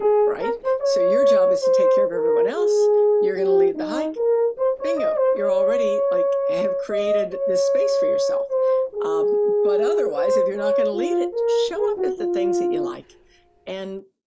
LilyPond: \new Staff \with { instrumentName = "horn" } { \time 4/4 \tempo 4 = 148 gis'4 ais'8 c''8 cis''2 | c''4~ c''16 ais'4 gis'4.~ gis'16~ | gis'16 g'4 dis'4 ais'4 c''8 cis''16~ | cis''16 dis''8 c''8 cis''2~ cis''8.~ |
cis''4 dis''4 cis''2~ | cis''4 c''4 gis'2~ | gis'4 c''4 cis''4 f'4 | ais'4 gis'8 fis'8 f'2 | }